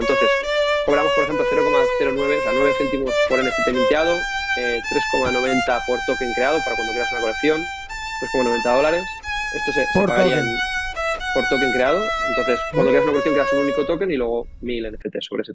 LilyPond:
\new Staff \with { instrumentName = "violin" } { \time 4/4 \tempo 4 = 137 cis''4 d''4 cis''4 b'4~ | b'4 c''2 d''8 e''16 f''16 | e''8 c''8 g''2 a''4 | g''8 f''8 g''2.~ |
g''2 a''2~ | a''4 gis''2 fis''4~ | fis''4 e''8 fis''4. e''4~ | e''4 b'4 cis''2 | }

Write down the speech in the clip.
Entonces, cobramos, por ejemplo, 0,09, o sea, 9 céntimos por NFT minteado, 3,90 eh, por token creado para cuando creas una colección, 3,90 dólares. Esto se, se pagaría en, por token creado. Entonces, cuando creas una colección, creas un único token y luego mil NFTs sobre ese